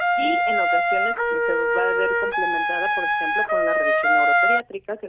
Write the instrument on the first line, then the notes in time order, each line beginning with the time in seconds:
trumpet
0.00 F5
1.16 A#4
2.31 G#5
3.48 D#5
4.03 F5